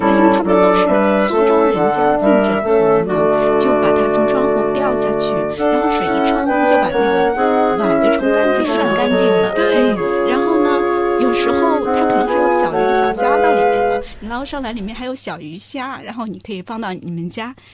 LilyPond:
<<
  \new Staff \with { instrumentName = "flute" } { \time 4/4 \tempo 4 = 137 a'4 d''4 e''2 | fis''4 e''2 d''4~ | d''1~ | d''8. fis''2 g''4 fis''16~ |
fis''4.~ fis''16 e''4 dis''4 cis''16~ | cis''8. dis''2 cis''4~ cis''16~ | cis''2. fis''4 | gis''4 fis''4 f''2 | }
  \new Staff \with { instrumentName = "clarinet" } { \time 4/4 e'4 a'4 b'4 a'4~ | a'4 ais'4 a'4 fis'4~ | fis'1~ | fis'8. a'2 b'4 cis''16~ |
cis''8. gis'4. ais'8 c''4 cis''16~ | cis''4.~ cis''16 c''4 gis'4~ gis'16~ | gis'1~ | gis'4 cis''4 b'2 | }
  \new Staff \with { instrumentName = "horn" } { \time 4/4 cis'4 d'2 cis'4 | d'2 cis'4 a4~ | a1~ | a8. d'4 e'4 d'4 cis'16~ |
cis'8. dis'4 e'4 gis'8 fis'8 e'16~ | e'16 fis'16 gis'16 a'4 gis'4 f'4~ f'16~ | f'2. dis'4 | f'4 fis'4 gis'2 | }
  \new Staff \with { instrumentName = "bassoon" } { \time 4/4 g4 fis4 g4 a4 | d4 g4 a4 d4~ | d1~ | d8. d'4 cis'4 b4 ais16~ |
ais8. c'4 cis'4 gis4 a16~ | a16 gis8 fis4 gis4 cis4~ cis16~ | cis2 cis'4 c'4 | b4 a4 gis2 | }
>>